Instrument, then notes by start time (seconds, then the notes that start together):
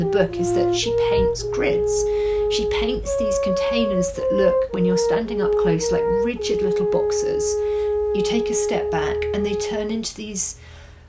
horn
0.00 G4
0.28 F4
0.82 A#4
1.39 G#4
3.03 C#5
4.14 C5
4.69 A#4
5.25 G#4
5.78 A#4
6.35 G#4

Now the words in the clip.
the book is that she paints grids. She paints these containers that look, when you're standing up close, like rigid little boxes. You take a step back, and they turn into these